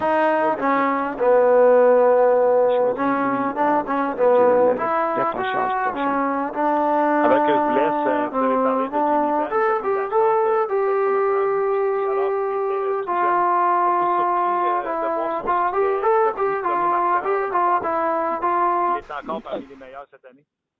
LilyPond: \new Staff \with { instrumentName = "trombone" } { \time 4/4 \tempo 4 = 101 dis'4 cis'4 b2~ | b4 cis'4 d'8 cis'8 b4 | e'4 fis'4 cis'4 d'4~ | d'2 c'4 d'4 |
a'8 g'8 a'4 g'2~ | g'2 f'2~ | f'4 e'4 f'8 g'8 a'8 g'8 | f'4 g'8 f'8 e'4 f'4 | }